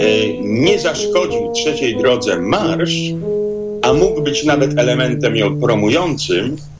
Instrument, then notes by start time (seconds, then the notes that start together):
tuba
0.00 B3
0.63 A#3
0.97 G#3
1.29 A#3
1.93 B3
2.60 E3
3.21 G#3
3.82 A3
4.48 D3